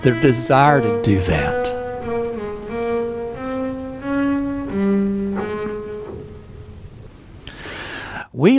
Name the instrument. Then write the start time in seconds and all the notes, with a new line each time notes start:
double bass
0.00 E4
0.64 A#3
1.35 B3
2.03 A#3
2.36 G#3
2.69 A#3
3.34 C4
4.00 C#4
4.69 G3
5.39 G#3